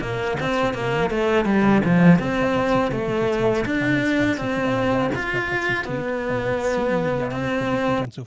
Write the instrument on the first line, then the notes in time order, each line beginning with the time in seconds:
cello
0.00 A#3
0.39 C4
0.74 A#3
1.10 A3
1.45 G3
1.84 F3
2.18 C4
2.91 A3
3.65 D4
4.37 C4
5.15 F4
5.84 B3
7.31 C4